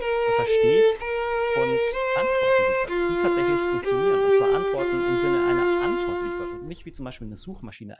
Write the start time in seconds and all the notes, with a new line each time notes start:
0.00 A#4
0.47 A4
1.00 A#4
1.92 C5
2.88 F4
3.84 G4
4.77 F4